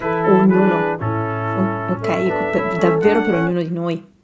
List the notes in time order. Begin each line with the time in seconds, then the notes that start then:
0.00 E3 E4 A4 B4
0.23 A4
0.47 D4 G#4 B4
0.99 A2 C#4 E4 A4
2.00 A3 A4 E5
2.26 B3 D4
2.55 C#4 E4
2.77 A3 C#4
3.00 D4 F#5
3.29 C#4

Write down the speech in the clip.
ognuno, ok? davvero per ognuno di noi.